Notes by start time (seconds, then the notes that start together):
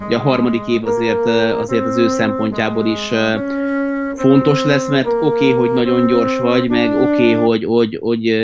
0.00 G#3
0.84 A#3
1.67 C4
2.50 G#3
3.33 C#4
4.17 C4
5.04 A#3
5.84 C4
6.68 D4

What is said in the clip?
Ugye a harmadik év azért, azért az ő szempontjából is fontos lesz, mert oké, okay, hogy nagyon gyors vagy, meg oké, okay, hogy, hogy, hogy